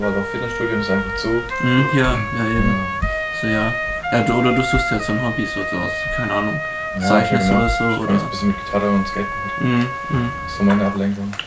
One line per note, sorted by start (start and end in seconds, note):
0.01 1.50 A#4
1.50 2.00 C5
2.01 3.00 C#5
3.00 4.00 D#5
4.03 4.99 F5
4.99 6.99 D#5
7.00 8.00 F5
8.02 10.99 C#5